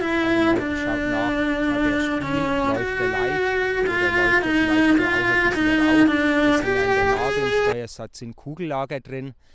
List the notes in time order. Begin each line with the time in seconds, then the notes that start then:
0.00 E4
0.59 D4
2.21 C#4
2.75 F#4
3.86 F4
4.42 D#4
4.98 F4
5.54 D#4
6.07 D4
6.62 G4
7.17 G#4